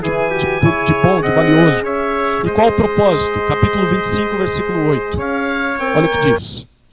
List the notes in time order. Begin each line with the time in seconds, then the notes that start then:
0.00 E3 E4 G#4 G#5
0.30 F#4 G4
0.61 E4 G#4 C#5
1.21 C4 D#5 F#5
1.81 C#4 C#5 E5
2.44 G#3 C5 D#5
5.16 C#4 C#5 F5
5.78 C4 A#4 G5
6.10 A#3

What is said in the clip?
de, de, de bom, de valioso. E qual o propósito? Capítulo 25, versículo 8. Olha o que diz.